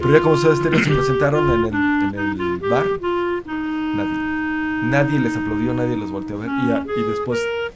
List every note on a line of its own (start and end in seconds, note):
0.00 0.85 F4
0.86 1.29 G4
1.30 1.69 F4
1.69 2.12 D4
2.14 2.35 D#4
2.36 2.57 F4
2.59 2.99 G4
2.99 3.42 F4
3.45 6.42 D#4
6.42 6.85 C#4
6.85 7.28 G#4
7.28 7.71 A#4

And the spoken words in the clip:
Pero ya como Soda Stereo se presentaron en el, en el bar, nadie. Nadie les aplaudió, nadie los volteó a ver. Y, a- y después